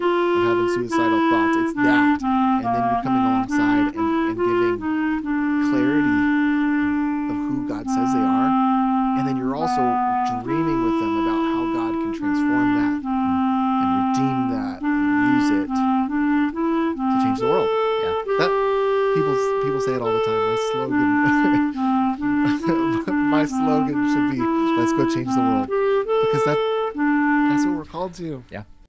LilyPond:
\new Staff \with { instrumentName = "clarinet" } { \time 4/4 \tempo 4 = 69 f'4 e'4 d'8 c'8 ais8 c'8 | d'8 e'8 f'8 dis'8 d'2~ | d'4 c'2 b4 | e'2 d'4 c'4~ |
c'4 d'4 c'8 d'8 e'8 c'8 | a'4 g'2 a'4 | d'4 c'8 d'8 e'8 d'8 c'8 d'8 | e'4 c'8 g'8 a'4 d'4 | }